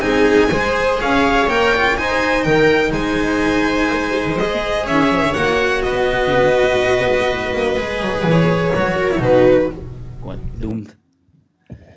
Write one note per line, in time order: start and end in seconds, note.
0.00 0.48 C4
0.00 0.48 D#4
0.00 0.51 G#4
0.00 0.97 G#5
0.51 0.99 G#3
0.51 1.48 G#4
0.51 1.00 C5
1.00 1.47 C#4
1.00 1.97 C#5
1.00 1.49 F5
1.47 1.95 A#3
1.47 1.74 A#4
1.47 1.97 G5
1.74 1.97 F4
1.97 4.39 D#4
1.97 2.45 D#4
1.97 2.45 C5
1.97 2.43 G#5
2.43 2.91 D#3
2.43 2.92 A#4
2.43 2.91 G5
2.91 4.84 G#3
2.91 4.86 C5
2.91 4.37 G#5
4.37 5.35 G#4
4.37 4.86 D#5
4.84 5.33 C#4
4.84 5.82 C#5
4.84 5.33 E5
5.33 5.83 A#3
5.33 7.77 F#4
5.33 5.82 F#5
5.82 7.53 B3
5.82 8.94 B4
5.82 8.24 D#5
7.53 7.77 A#3
7.77 8.01 G#3
7.77 8.73 G#4
8.01 8.22 F#3
8.22 8.71 E3
8.30 9.23 C#5
8.74 9.19 F#3
8.74 9.10 F#4
8.94 9.19 A#4
9.10 9.19 E4
9.19 9.67 B2
9.19 9.67 D#4
9.19 9.71 F#4
9.19 9.71 B4